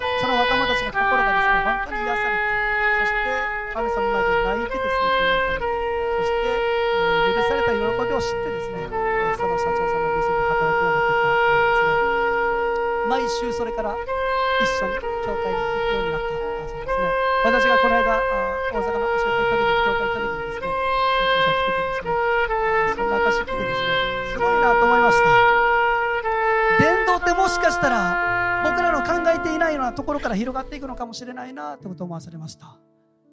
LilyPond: \new Staff \with { instrumentName = "oboe" } { \time 4/4 \tempo 4 = 64 b'4 g'4 gis'2 | ais'4 c''4 ais'2~ | ais'4. a'8 ais'2~ | ais'2. c''4 |
ais'2 c''2 | ais'2 c''4. ais'8 | a'8 ais'8 c''4 ais'2 | a'4 f'2. | }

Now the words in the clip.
その若者たちの心がですね、本当に癒されて、そして神様前で泣いてですね、悔い改めて、そして、えー、許された喜びを知ってですね、え、その社長さんの店で働くようになっていったわけですね。毎週それから一緒に教会に行くようになったそうですね。私がこの間あ大阪の集会行った時も教会行った時もですねその社長さん来ててですねあそんな証聞いてですねすごいなと思いました。伝道ってもしかしたら僕らの考えていないようなところから広がっていくのかもしれないなってことを思わされました。